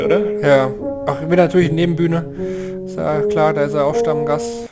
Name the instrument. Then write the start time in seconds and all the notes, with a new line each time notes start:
tuba
0.00 G#3
0.80 C#4
1.61 C#3
2.36 F#3
3.10 G#3
3.91 A#3